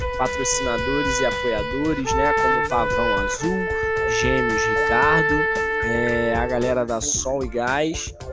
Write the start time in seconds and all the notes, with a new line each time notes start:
0.00 B4
2.04 A4
2.69 B4
3.39 A4